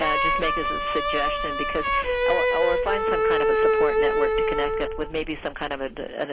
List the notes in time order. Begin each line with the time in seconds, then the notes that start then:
0.00 C#5
0.41 D5
1.83 C#5
2.03 B4
2.85 A4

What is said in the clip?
Uh, just make as a suggestion because, or, or find some kind of a support network to connect with, with maybe some kind of a, an